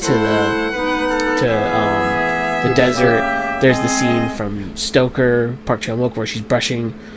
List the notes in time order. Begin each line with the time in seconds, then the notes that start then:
0.00 A3 E4 C5 F#5
0.71 B3 D#4 B4
1.09 A4
1.46 E3 B3 G#4 E5
2.91 C#3 A#3 G4
3.64 G#3 C4 G#4 D#5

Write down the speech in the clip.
to the to um the, The desert. desert. There's the scene from Stoker, Park Chan Wook, where she's brushing